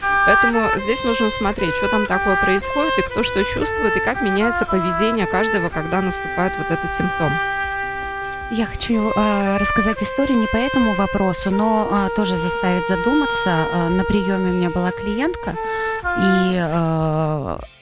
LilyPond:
\new Staff \with { instrumentName = "oboe" } { \time 4/4 \tempo 4 = 116 g'4 a'8 c''4. b'4 | g'4 c''4 b'4 a'4 | g'8 f'8 e'4 a'4 g'4~ | g'1~ |
g'4~ g'16 c''4 d''4 c''8.~ | c''2~ c''16 ais'4.~ ais'16~ | ais'1~ | ais'2 a'4 f'4 | }